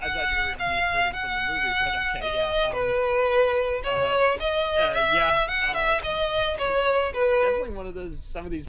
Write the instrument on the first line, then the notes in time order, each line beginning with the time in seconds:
violin
0.00 F#5
0.59 F5
1.13 F#5
2.21 D#5
2.72 B4
3.83 C#5
4.39 D#5
4.94 E5
5.47 F#5
5.73 E5
6.03 D#5
6.58 C#5
7.13 B4